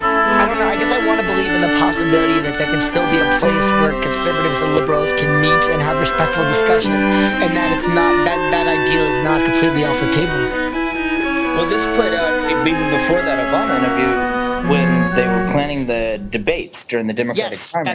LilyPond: <<
  \new Staff \with { instrumentName = "oboe" } { \time 4/4 \tempo 4 = 123 a'4 e''2 fis''4 | e''4 fis''4 g''4 d''4 | e''2 d''2 | e''4 f''4 g''4. a''8 |
ais''4 a''2 gis''4 | fis''2 gis''2 | fis''2 gis''4 e''4~ | e''4 dis''4 cis''2 | }
  \new Staff \with { instrumentName = "oboe" } { \time 4/4 e'4 a'2.~ | a'2 g'4 b'4 | c''2 d''2 | c''2 b'4 c''4 |
d''4 c''8 b'2~ b'8~ | b'2. cis''4~ | cis''4 b'8 a'8 gis'2 | fis'2 gis'4 fis'4 | }
  \new Staff \with { instrumentName = "viola" } { \time 4/4 cis'8 b8 cis'8 d'8 e'8 cis'8 d'4 | e'4 d'2 g'4~ | g'1~ | g'4 a'4 d'4 dis'4 |
f'4 fis'2 e'4 | dis'8 e'8 fis'8 dis'8 e'2~ | e'4 dis'2 cis'4~ | cis'4 b2 ais4 | }
  \new Staff \with { instrumentName = "cello" } { \time 4/4 a8 gis8 a8 b8 cis'8 a8 d'4 | cis'4 d'4 b4 g4 | c'2 b2 | c'8 b8 a4 g4 c'4 |
d'4 dis'2 e'4 | b8 cis'8 dis'8 b8 e'8 dis'8 cis'8 b8 | a4 b4 c'4 cis'4 | ais4 b4 f4 fis4 | }
>>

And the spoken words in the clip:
I don't know. I guess I want to believe in the possibility that there can still be a place where conservatives and liberals can meet and have respectful discussion, and that it's not that that ideal is not completely off the table. Well, this played out even before that Obama interview when they were planning the debates during the Democratic yes, primary.